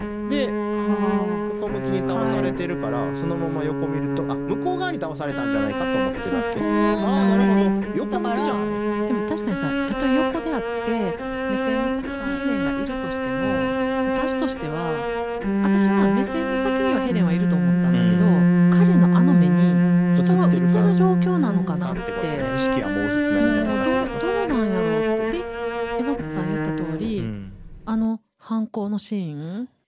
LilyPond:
\new Staff \with { instrumentName = "cello" } { \time 4/4 \tempo 4 = 71 gis2 c4 cis4~ | cis2~ cis16 cis'8 c'8 ais8 gis16~ | gis16 g4 gis2 cis'8 c'16~ | c'16 ais4 c'4 cis'4 c'8.~ |
c'4~ c'16 ais4 g4 c'8.~ | c'16 f2.~ f8.~ | f2 ais8 c'8 d'4 | c'8 ais8 a4 ais4 dis4 | }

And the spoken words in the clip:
で、はあ。横向きに倒されてるから、そのまま横見ると、あ、向こう側に倒されたんじゃないかと思ってる。わけ。ああ、なるほど。横向きじゃない？でも確かにさ、たとえ横であって、目線の先にヘレンがいるとしても、うん私としては、私は目線の先にはヘレンはいると思ったんだけど、彼のあの目に人は映る状況なのかなっだってことねて意、識はもうないんじゃないかどう、どうなんやろうって。で、山口さん言った通り、うん。あの犯行のシーン、